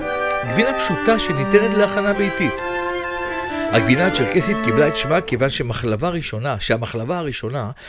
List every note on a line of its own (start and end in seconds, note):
0.00 0.43 B3
0.00 1.13 G4
0.00 0.45 D5
0.00 0.44 G5
0.43 0.88 C4
0.43 0.89 D#5
0.43 1.12 A5
0.89 1.35 D4
0.89 2.12 D5
1.14 1.36 F#4
1.14 2.14 A#5
1.35 2.14 G3
1.35 2.59 G4
2.14 2.58 E4
2.14 3.48 C5
2.14 2.57 G5
2.57 3.25 F4
2.57 3.48 F4
2.57 2.90 A5
2.94 3.03 C6
3.03 3.70 A5
3.27 3.48 E4
3.48 3.70 D4
3.48 3.90 E4
3.48 3.93 E5
3.70 3.94 C#4
3.70 3.92 G5
3.90 4.12 F4
3.90 4.14 A4
3.90 4.36 F5
3.96 4.40 D4
4.14 4.37 G4
4.14 4.36 B4
4.37 5.29 A3
4.37 5.26 A4
4.37 5.28 C#5
4.37 5.28 E5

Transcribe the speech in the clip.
גבינה פשוטה שניתנת להכנה ביתית. הגבינה הצ'רקסית קיבלה את שמה כיוון שמחלבה ראשונה, שהמחלבה הראשונה,